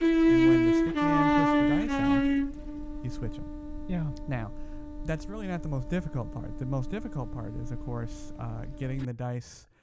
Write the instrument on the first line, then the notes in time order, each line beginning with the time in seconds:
viola
0.01 E4
0.94 D4
1.87 C#4
2.49 D4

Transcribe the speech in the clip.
and when the stick man pushed the dice out, you switch them. Yeah. Now, that's really not the most difficult part. The most difficult part is, of course, uh, getting the dice